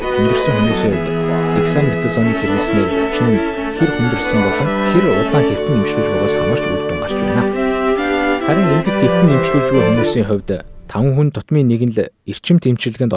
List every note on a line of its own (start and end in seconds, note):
0.00 0.25 B3
0.00 0.44 F#4
0.00 0.66 B4
0.00 0.89 D#5
0.25 0.44 A3
0.44 0.66 G#3
0.44 2.21 B3
0.67 0.88 F#3
0.67 0.90 A4
0.88 2.21 E3
0.88 2.22 G#4
0.88 3.79 E5
2.23 2.45 A3
2.23 2.45 C#4
2.23 4.22 A4
2.45 2.67 B3
2.45 2.66 D4
2.66 2.89 C#4
2.66 2.88 E4
2.88 3.09 A3
2.88 3.10 C#4
3.09 3.31 B3
3.09 3.31 D4
3.31 3.57 C#4
3.31 3.53 E4
3.54 3.76 A3
3.54 3.73 C#4
3.73 5.05 D4
3.73 3.98 D4
3.73 4.65 F#5
4.02 4.22 C#4
4.22 4.44 B3
4.22 5.10 B4
4.44 4.64 A3
4.64 5.06 G3
4.64 5.31 E5
5.06 5.50 A3
5.06 5.54 C#4
5.06 5.54 A4
5.31 7.52 D5
5.54 7.08 D3
5.54 7.07 A3
5.54 7.07 F#4
7.07 7.52 G3
7.07 7.51 B3
7.07 8.61 G4
7.52 7.96 C4
7.52 7.96 E5
7.96 8.41 B3
7.96 8.39 D4
7.96 8.40 F5
8.39 8.85 C4
8.39 8.61 E4
8.39 8.84 E5
8.61 8.84 F4
8.61 8.83 A4
8.85 9.05 G3
8.85 9.73 G4
8.85 9.29 B4
8.85 9.26 D5
9.05 9.27 F3
9.26 9.49 E3
9.26 9.95 C5
9.26 9.71 E5
9.52 9.74 C3
9.73 9.94 F3
9.73 9.95 A4
9.73 10.17 D5
9.94 10.16 D3
9.94 10.17 F4
9.94 10.05 B4
10.05 10.16 A4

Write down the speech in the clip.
хүндэрсэн хүмүүсийн хувьд дексаметазоныг хэрэглэснээр өвчин нь хэр хүндэрсэн болон хэр удаан хэвтэн эмчлүүлж байгаас хамаарч үр дүн гарч байна. Харин эмнэлэгт эвтэн эмчлүүлж буй хүмүүсийн хувьд 5 хүн тутмын нэг нь л эрчимт эмчилгээнд